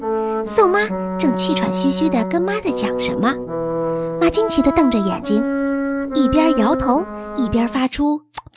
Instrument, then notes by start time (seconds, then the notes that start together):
bassoon
0.00 A3
0.44 G#3
0.87 F#3
2.63 B2
3.45 E3
4.32 E4
5.21 C#4
6.08 C4
6.94 G#3